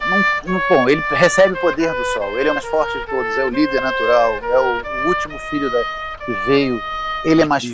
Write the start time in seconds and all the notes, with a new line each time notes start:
0.00 D5
0.46 C#5
0.87 D5
1.53 C5
1.78 B4
2.20 C5
2.62 A#4
3.07 A4
3.53 C5
4.41 A#4
4.83 D5
5.29 D#5
6.19 D5
6.60 D#5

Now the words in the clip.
Não, não, bom, ele recebe o poder do Sol. Ele é o mais forte de todos. É o líder natural. É o, o último filho da, que veio. Ele é mais e...